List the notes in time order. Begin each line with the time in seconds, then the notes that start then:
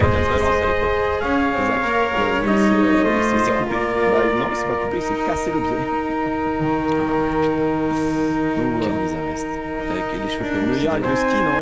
0.00 G#3 G#4 C5 D#5
1.20 C#4 C#5 F5
1.53 C4
1.82 A#3 A#4
2.16 G#3
2.42 G3 D#4 D#5
3.03 A3 F4 C5
3.67 A#3 A#4 D5
4.90 D#4 G5
6.60 D#3
9.79 D#4
10.41 D4
11.02 C4 C5 G#5